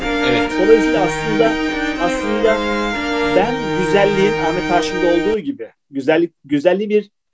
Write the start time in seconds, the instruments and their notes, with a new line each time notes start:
0.00 cello A#3, viola D4, violin A#4 F5
0.50 cello D#4, viola D#4, violin G5
0.96 cello D#3
1.47 cello D#4
1.73 cello D4
1.96 cello C4, violin C5
2.20 cello A#3
2.44 cello G#3, violin F5
2.90 cello A#3, viola D4, violin A#4
3.42 cello D#3, viola D#4, violin G5
4.87 cello D#4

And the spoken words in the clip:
Evet. Dolayısıyla aslında aslında ben güzelliğin Ahmet Haşim'de olduğu gibi güzellik güzelliği bir